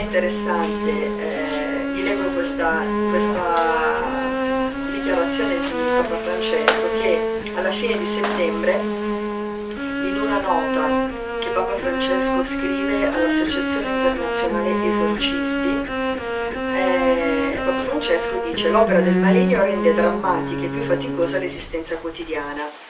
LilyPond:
\new Staff \with { instrumentName = "cello" } { \time 4/4 \tempo 4 = 89 gis2 cis'2 | gis4 ais4 c'4 cis'4~ | cis'8 b8 a2 gis4~ | gis2~ gis8 cis'4 c'8~ |
c'8 ais4 c'4 cis'4 dis'8 | cis'8 c'8 ais8 gis4 cis'4 c'8 | ais8 c'4 cis'8 c'8 ais4 gis8 | fis4 gis4 cis2 | }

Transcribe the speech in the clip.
interessante, eh, vi leggo questa, questa dichiarazione di Papa Francesco che alla fine di settembre in una nota che Papa Francesco scrive all'Associazione Internazionale Esorcisti, eh, Papa Francesco dice l'opera del maligno rende drammatica e più faticosa l'esistenza quotidiana.